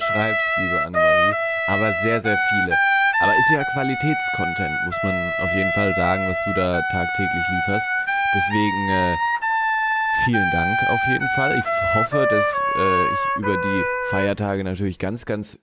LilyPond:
\new Staff \with { instrumentName = "trumpet" } { \time 4/4 \tempo 4 = 134 e''2 dis''4 e''4~ | e''4 fis''4 g''4 a''4 | fis''2. e''4~ | e''2. fis''4~ |
fis''2 g''4 ais''4~ | ais''4 a''2 g''4~ | g''4 fis''4 e''4 d''4 | cis''2 b'2 | }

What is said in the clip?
schreibst, liebe Annemarie. Aber sehr, sehr viele. Aber ist ja Qualitätscontent, muss man auf jeden Fall sagen, was du da tagtäglich lieferst. Deswegen äh, vielen Dank auf jeden Fall. Ich hoffe, dass äh, ich über die Feiertage natürlich ganz, ganz